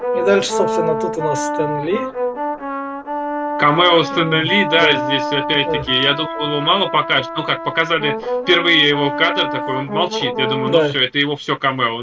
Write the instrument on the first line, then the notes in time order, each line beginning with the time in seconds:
trombone
0.00 B3
0.48 A3
1.18 D4
1.89 C4
2.13 B3
2.35 D4
2.59 C#4
3.05 D4
3.99 C#4
4.45 D4
5.86 E4
7.99 A3
8.24 B3
8.43 C#4
8.93 D4
9.88 G#3
10.09 A3
10.22 B3
10.33 A3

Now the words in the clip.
И дальше, собственно, тут у нас Стэн Ли. Камео Стэна Ли, да, да, здесь опять-таки, я думал, его мало покажут. Ну, как показали впервые его кадр такой, он молчит. Я думаю, ну да. все, это его все камео.